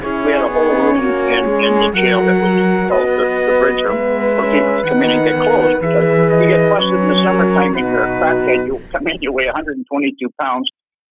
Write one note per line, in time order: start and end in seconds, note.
0.00 0.47 C#4
0.00 0.49 E4
0.00 0.97 G#4
0.00 1.93 C#5
0.47 0.95 B3
0.47 0.96 D#4
0.95 1.43 A#3
0.95 1.93 C#4
0.95 1.44 F#4
1.44 1.93 G#3
1.44 1.92 G#4
1.93 2.88 F#3
1.93 3.88 F#4
1.93 2.90 A#4
1.93 2.90 F#5
2.88 3.85 B3
2.88 7.26 B4
2.88 3.87 D#5
3.88 4.83 G#3
3.88 4.36 B3
3.88 4.84 E5
4.36 4.84 C#4
4.83 5.80 D#3
4.83 5.31 D#4
4.83 5.80 F#5
5.31 5.79 B3
5.80 6.76 E3
5.80 6.77 G#4
5.80 6.29 E5
6.29 6.77 D#5
6.76 7.73 F#3
6.76 7.72 C#4
6.76 7.74 C#5
7.26 7.72 A#4
7.72 8.73 B2
7.72 8.69 D#4
7.72 8.68 F#4
7.72 8.70 B4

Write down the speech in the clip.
We had a whole room in in the jail that was called the the bridge room, where people could come in and get clothes because you get busted in the summertime and you're a crackhead. You come in, you weigh 122 pounds,